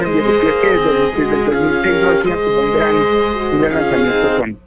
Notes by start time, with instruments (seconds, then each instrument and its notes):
0.00 cello G#3, horn G#4, viola C5, oboe D#5
0.42 cello A#3
0.74 cello C4, viola G#4
1.14 cello G#3, horn F#4
1.49 cello C#4, horn F4, oboe F5
1.87 horn G4, viola A#4
2.24 cello G#3, horn G#4, viola C5, oboe D#5
3.33 horn F#4
3.68 cello C#4, horn F4, viola G#4, oboe F5
4.06 cello C4, horn D#4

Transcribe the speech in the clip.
en disruptivo. Es que desde, desde el 2006 no hacían como un gran un gran lanzamiento Sony.